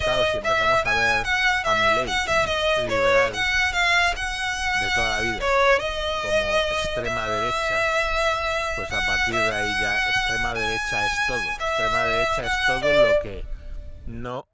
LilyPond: \new Staff \with { instrumentName = "violin" } { \time 4/4 \tempo 4 = 145 dis''4 e''4 gis''4 fis''4 | e''4 fis''8 e''8 dis''4 cis''4 | fis''4 f''4 fis''2~ | fis''4 cis''4 dis''2~ |
dis''4 e''2.~ | e''4. fis''4 e''8 fis''4~ | fis''4. gis''2~ gis''8 | e''2 fis''4 d''4 | }